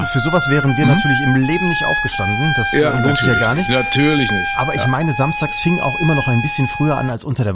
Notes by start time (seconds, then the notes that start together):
0.00 F5
0.67 G5
1.42 G#5
2.11 G5
2.84 F5
3.56 G5
4.99 G#5